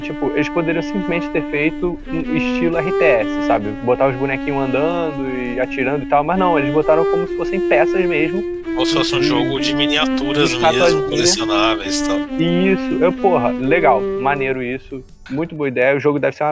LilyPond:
\new Staff \with { instrumentName = "viola" } { \time 4/4 \tempo 4 = 132 d'1~ | d'8 c'8 b4 g'4 d'4 | cis'1~ | cis'2 d'4 g'4 |
f'2. e'4 | f'8 e'8 d'4 c'8 d'8 e'16 f'16 g'8~ | g'8 f'8 e'4 d'4 c'4~ | c'4 b4 g2 | }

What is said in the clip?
tipo, eles poderiam simplesmente ter feito um estilo RTS, sabe? Botar os bonequinhos andando e atirando e tal, mas não, eles botaram como se fossem peças mesmo. Ou se fosse um De- jogo de miniaturas de mesmo, colecionáveis e tal. E isso, eu, porra, legal, maneiro isso, muito boa ideia, o jogo deve ser uma